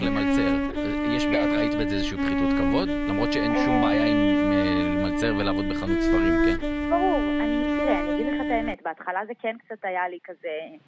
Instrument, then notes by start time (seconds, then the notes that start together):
viola
0.00 C#4
0.75 D4
2.15 C#4
2.86 D4
5.86 E4
6.60 D4